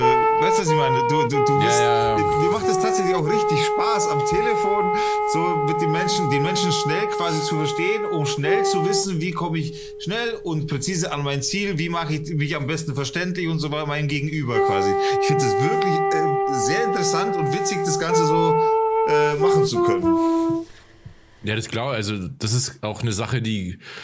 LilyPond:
\new Staff \with { instrumentName = "saxophone" } { \time 4/4 \tempo 4 = 93 a'4 ais'4 gis'2 | fis'4 gis'2.~ | gis'1~ | gis'4 g'4 gis'2~ |
gis'1~ | gis'2~ gis'8 g'4.~ | g'1 | a'2 g'8 f'8 e'4 | }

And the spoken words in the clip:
weißt du, was ich meine? Du, du, du bist, ja, ja, ja. dir macht es tatsächlich auch richtig Spaß am Telefon, so mit den Menschen, den Menschen schnell quasi zu verstehen, um schnell zu wissen, wie komme ich schnell und präzise an mein Ziel, wie mache ich mich am besten verständlich und so weiter, mein Gegenüber quasi. Ich finde es wirklich äh, sehr interessant und witzig, das Ganze so äh, machen zu können. Ja, das glaube also das ist auch eine Sache, die